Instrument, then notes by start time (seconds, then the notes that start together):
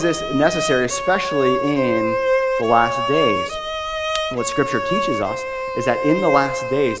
violin
0.00 D#5
0.89 C#5
1.75 C5
2.62 C#5
3.49 D#5
4.37 C#5
5.25 C5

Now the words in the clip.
this necessary, especially in the last days? What Scripture teaches us is that in the last days,